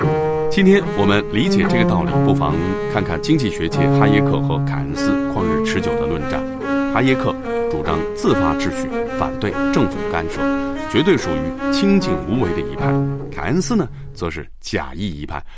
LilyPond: \new Staff \with { instrumentName = "double bass" } { \time 4/4 \tempo 4 = 145 dis2 gis4. g8 | f4 cis4 gis2~ | gis4 cis2. | cis'4 a4 ais4 c'4 |
cis'4 c'4 ais4 gis4 | cis'4 c'8 ais8 c'4 cis'4 | gis4 cis'4 dis'4 c'4 | cis'4 fis4 gis4 cis4 | }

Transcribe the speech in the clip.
今天我们理解这个道理，不妨看看经济学界哈耶克和凯恩斯旷日持久的论战。哈耶克主张自发秩序，反对政府干涉，绝对属于清静无为的一派。凯恩斯呢，则是假意一派，